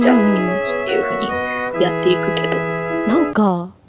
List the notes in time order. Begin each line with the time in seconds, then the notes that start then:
0.00 E4 G#4 B4 E5
0.23 D#4
0.44 C#4 C#5
0.66 B3
0.87 A#3 F#4
1.27 B3 B4 D#5
1.72 E3 G#4 E5
2.89 E4
3.15 D4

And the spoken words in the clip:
じゃあ次々っていうふうにやっていくけど、なんか、